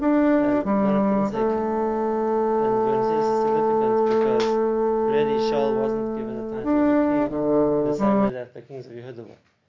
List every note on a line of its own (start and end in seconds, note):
0.00 0.64 D4
0.64 1.31 G3
1.32 6.63 A3
6.63 7.29 D4
7.29 7.96 D3
7.98 8.30 G3